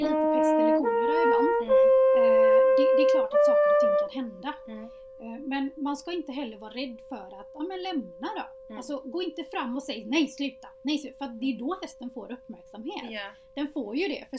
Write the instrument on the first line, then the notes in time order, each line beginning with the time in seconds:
horn
0.01 D#4
0.83 A#4
1.67 C5
3.31 D5
4.12 C5